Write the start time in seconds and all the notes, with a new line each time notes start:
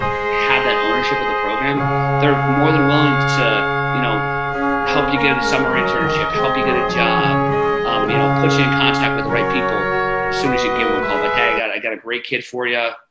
0.00 G#3 G#4 C5 D#5
1.76 C#3 C#5 F5
4.52 C#4 G#4
4.85 C4
5.15 A#3 A#4
5.43 G#3
5.73 F#3 D#5
6.03 D#3
6.33 G#3 C4 G#4
6.65 F#3
6.91 F3 C#4 C#5
7.19 C#3
7.49 G#3 D#5
7.80 C4
8.07 C#3 C#4 F5
9.27 F#3 A#4 C#5
9.87 F#4
10.43 B3 B4 D#5
10.75 A#3
11.02 G#3 G#4 E5